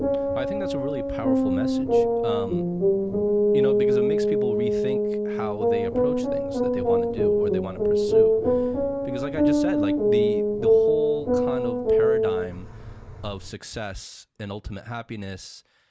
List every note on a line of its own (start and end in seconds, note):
0.00 1.23 C#4
1.23 1.85 C4
1.88 2.49 A#3
2.49 2.80 F3
2.80 3.11 G3
3.12 5.60 G#3
5.60 5.91 A#3
5.94 6.23 B3
6.23 6.54 C#4
6.54 6.84 B3
6.84 7.16 A#3
7.17 7.48 G#3
7.48 7.78 F#3
7.78 8.09 G#3
8.10 8.41 A3
8.44 8.73 B3
8.73 9.36 C#4
9.37 9.97 D4
9.97 10.60 G#3
10.61 11.24 A3
11.26 11.85 B3
11.85 12.47 A3